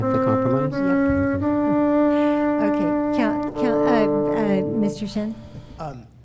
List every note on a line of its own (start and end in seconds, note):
0.00 0.70 C4
0.70 1.39 C#4
1.39 3.51 D4
3.53 4.94 D3